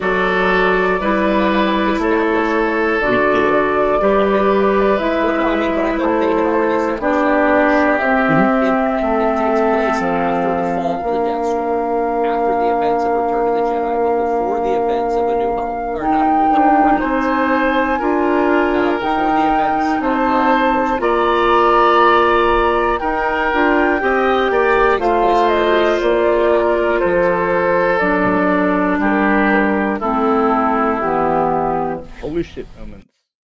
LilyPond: <<
  \new Staff \with { instrumentName = "flute" } { \time 4/4 \tempo 4 = 60 d''2 cis''4 d''4~ | d''4 e''4 c''4 d''4 | e''2 f''2~ | f''1 |
g''4 gis''2 g''4 | a''4 ais''2 g''4~ | g''4 f''8 dis''8 d''4 c''4 | d''4 ais'4 a'4 g'4 | }
  \new Staff \with { instrumentName = "oboe" } { \time 4/4 a'4 b'4 a'2 | b'2 a'4 g'4~ | g'4 a'2 ais'4~ | ais'1~ |
ais'4 c''4 ais'2 | c''4 d''2 ais'4 | dis''8 d''8 c''4. ais'8 a'4~ | a'4 g'4 e'2 | }
  \new Staff \with { instrumentName = "clarinet" } { \time 4/4 fis'4 e'2 fis'4 | g'4 e'2 d'4 | c'2. d'4~ | d'1 |
dis'2 f'4 dis'4~ | dis'4 f'2 dis'8 f'8 | g'4 f'2. | d'2 c'4 b4 | }
  \new Staff \with { instrumentName = "bassoon" } { \time 4/4 fis4 g4 a4 d4 | g4 gis4 a4 b4 | c'4 a4 f4 ais4~ | ais1 |
dis'8 d'8 c'4 d'4 dis'4 | c'4 ais2 dis'8 d'8 | c'8 ais8 a4 ais4 f4 | fis4 g4 a4 e4 | }
>>